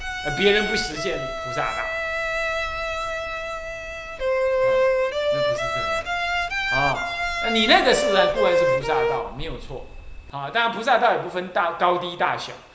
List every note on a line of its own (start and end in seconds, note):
0.00 0.93 F#5
0.95 4.19 E5
4.19 5.11 C5
5.11 5.57 D5
5.57 6.04 E5
6.05 6.49 F5
6.49 6.95 G5
6.95 7.88 F5
7.89 8.34 D5
8.34 8.81 C5
8.81 9.28 A#4